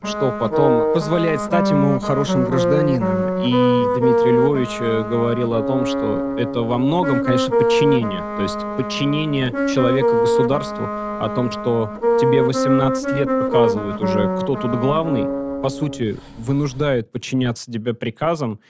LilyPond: \new Staff \with { instrumentName = "bassoon" } { \time 4/4 \tempo 4 = 120 gis4 dis4 gis4 g4 | gis8 fis8 f4 fis4 b4 | ais4 gis2 cis4~ | cis2 cis'8 c'8 ais4 |
gis2. cis'8 c'8 | ais4 gis2. | ais4 c'4 cis'8 c'8 ais8 gis8 | fis4 gis4 cis2 | }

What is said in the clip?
что потом позволяет стать ему хорошим гражданином. И Дмитрий Львович э, говорил о том, что это во многом, конечно, подчинение. То есть подчинение человека государству, о том, что тебе 18 лет показывают уже, кто тут главный, по сути, вынуждают подчиняться тебе приказам.